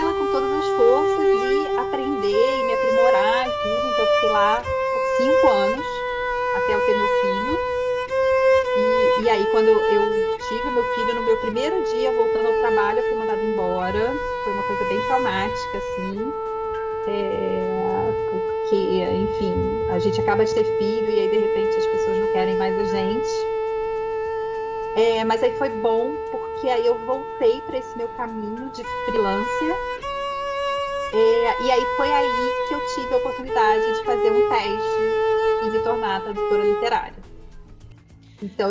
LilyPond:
\new Staff \with { instrumentName = "violin" } { \time 4/4 \tempo 4 = 52 g'2 c''4 d''4 | c''4 b'2 c''8 b'8 | a'4 b'4 a'2 | b'2 a'2~ |
a'1~ | a'1~ | a'4 b'4 cis''4 b'4~ | b'4 a'8 gis'8 a'4. gis'8 | }